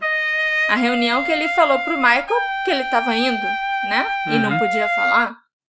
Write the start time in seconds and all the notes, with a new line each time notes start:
0.01 D#5
0.76 F5
2.27 G5
4.50 F5